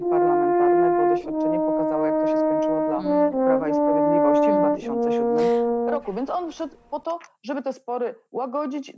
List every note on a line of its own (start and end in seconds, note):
0.00 1.20 F4
1.23 3.03 D#4
3.03 3.31 D4
3.31 3.59 C4
3.59 4.79 D4
4.82 6.02 A#3